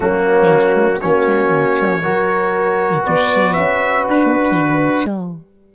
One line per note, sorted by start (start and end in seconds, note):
0.00 1.01 F#3
0.00 1.00 A#3
0.00 1.00 C#4
0.00 1.00 F#4
1.00 2.02 A#3
1.00 2.03 C#4
1.00 2.02 F#4
1.00 3.04 C#5
2.02 3.03 F#3
2.02 5.06 F#4
2.02 3.03 A#4
3.03 3.57 B3
3.03 5.06 B4
3.03 3.53 D5
3.53 4.07 C#4
3.53 4.04 E5
4.07 5.06 D4
4.07 5.06 B4